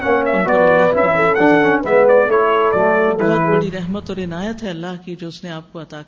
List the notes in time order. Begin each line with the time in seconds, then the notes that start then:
0.00 A#3 C#4 C#5 F#5
0.25 E5
0.44 B3 F#4 B4 D5
0.90 C#4 E4 E5
1.15 A4
1.34 D4 F#5
1.61 C#4
1.81 G#3 B3 B4 E5
2.07 D5
2.26 A3 E4 A4 C#5
2.71 F#3 A3 D5
3.18 E3 E4 B4
3.44 G#4